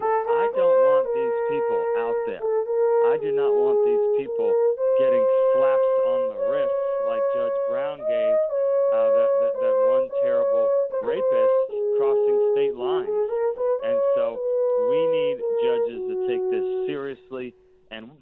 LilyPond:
\new Staff \with { instrumentName = "horn" } { \time 4/4 \tempo 4 = 113 a'8 ais'8 c''4 ais'2~ | ais'8 a'8 ais'4 gis'2 | ais'4 c''2. | cis''2. dis''4 |
cis''2 c''4 cis''4~ | cis''8 c''16 ais'16 c''4 gis'2 | fis'8 gis'8 ais'8 b'8 cis''4 b'4~ | b'4 ais'4 fis'2 | }